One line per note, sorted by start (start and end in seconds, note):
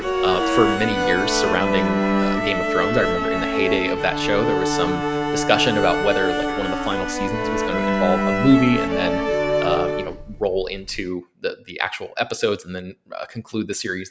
0.00 0.79 A#3
0.00 0.39 F#4
0.00 0.79 C#5
0.00 1.59 F#5
0.39 0.78 E4
0.79 1.18 B3
0.79 3.17 D4
0.79 2.37 B4
1.18 1.58 A3
1.58 2.37 G3
1.58 3.95 E5
2.39 3.95 A3
2.39 6.90 A4
3.17 3.96 C#4
3.95 6.09 D3
3.95 8.50 D4
3.95 7.71 F#5
6.09 6.49 D4
6.52 6.91 C#4
6.90 7.31 B3
6.90 8.48 B4
7.31 7.71 A3
7.71 8.50 G3
7.71 8.89 E5
8.49 9.28 A3
8.49 9.29 C#4
8.49 10.06 A4
8.90 10.09 D5
9.28 10.07 D3
9.28 10.08 F#4